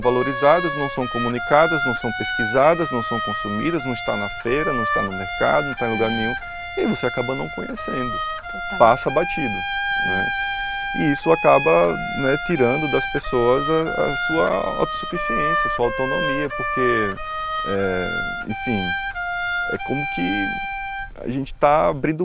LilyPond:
\new Staff \with { instrumentName = "oboe" } { \time 4/4 \tempo 4 = 91 cis''4. dis''8 f''4 fis''4 | dis''4.~ dis''16 f''4 d''4 f''16~ | f''8. g''4 f''2 dis''16~ | dis''8. f''4 g''2~ g''16~ |
g''4 gis''4 f''4 g''4 | dis''4 f''4 dis''4 d''4 | c''4 d''4 dis''4 f''4 | g''4 f''4 g''2 | }